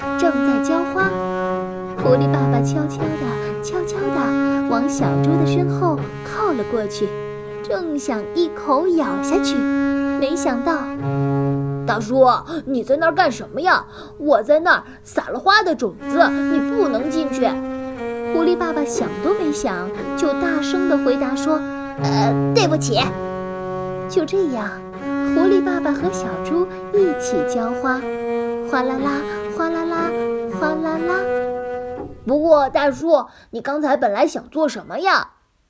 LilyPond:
\new Staff \with { instrumentName = "double bass" } { \time 4/4 \tempo 4 = 60 cis'4 fis4 cis4 gis4 | cis'4 cis4 gis2~ | gis4 cis'2 cis4 | gis1 |
cis'4 c'4 ais4 gis4 | cis'2 cis4 fis4~ | fis4 cis'4 fis4 b4 | ais4 gis4 ais8 fis8 b4 | }